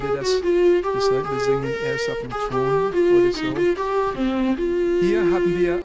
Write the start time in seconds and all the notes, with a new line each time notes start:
0.00 G#4
0.21 F#4
0.42 F4
0.83 G4
1.24 G#4
1.63 A#4
2.30 G#4
2.51 G4
2.92 F4
3.34 D#4
3.56 F4
3.76 G4
4.15 C4
4.57 F4